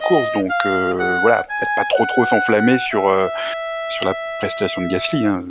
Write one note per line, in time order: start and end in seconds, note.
0.00 0.45 D#5
0.48 0.97 F5
0.97 1.46 F#5
1.48 1.93 G#5
1.93 2.90 F#5
2.90 5.32 E5